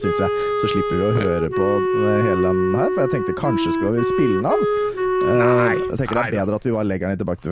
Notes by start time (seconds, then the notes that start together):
0.00 G#4
1.49 F#4
3.40 E4
3.94 F#4
4.46 G#4
4.93 F#4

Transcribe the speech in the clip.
syns jeg. Så slipper vi å høre på øh, hele den her, for jeg tenkte kanskje skulle vi spille den av. Eh, Nei, jeg tenker det er bedre at vi bare legger den i Tilbake til